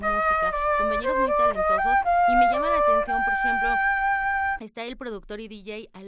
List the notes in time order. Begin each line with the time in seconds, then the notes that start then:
0.01 D#5
0.51 D5
1.03 C5
1.27 D5
1.54 D#5
1.78 G5
2.04 F5
2.53 D5
3.07 G5